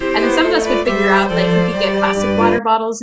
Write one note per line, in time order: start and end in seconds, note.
0.00 0.20 C4
0.00 0.64 E4
0.00 0.42 G4
0.00 0.61 C5
0.21 0.42 B3
0.42 0.85 A3
0.42 0.63 A4
0.63 0.86 F4
0.63 0.85 B4
0.63 0.85 D5
0.85 1.29 G3
0.85 1.29 G4
0.85 2.15 C5
0.85 1.28 E5
1.29 1.72 F3
1.29 1.72 A4
1.29 2.58 D5
1.73 2.14 G3
1.73 2.37 G4
2.14 2.57 G2
2.14 2.58 B4
2.37 2.58 F4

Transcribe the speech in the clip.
And then some of us would figure out like we could get plastic water bottles